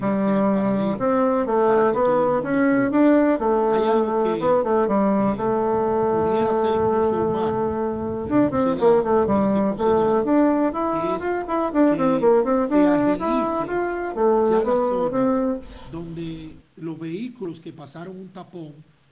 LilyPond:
\new Staff \with { instrumentName = "bassoon" } { \time 4/4 \tempo 4 = 123 g2 c'4 a4 | b4 cis'4 d'4 a4~ | a4 b8 a8 g4 a4~ | a1~ |
a4 d'8 c'8 ais8 a8 g4 | a4 d'4 e'4 f'8 e'8 | d'8 c'8 ais8 c'8 d'4 e'4 | f'4 a4 b4 c'4 | }